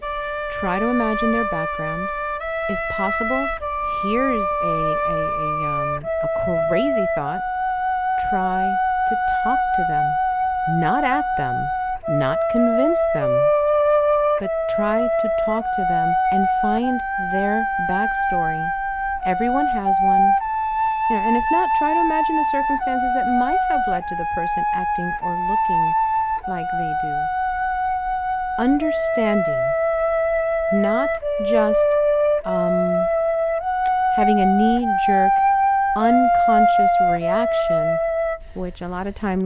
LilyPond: \new Staff \with { instrumentName = "flute" } { \time 4/4 \tempo 4 = 50 d''2 e''4 d''4~ | d''4 e''4 fis''2~ | fis''2 e''4 d''4 | e''4 fis''4 g''2 |
fis''8 g''8 a''2 fis''4 | gis''4 a''4 fis''2 | e''2 d''4 e''4 | fis''4 g''4 f''4 e''4 | }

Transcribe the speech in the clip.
Try to imagine their background. If possible, here's a, a, a, um, a crazy thought. Try to talk to them, not at them, not convince them, but try to talk to them and find their backstory. Everyone has one. You know, and if not, try to imagine the circumstances that might have led to the person acting or looking like they do. Understanding, not just um, having a knee jerk, unconscious reaction which a lot of time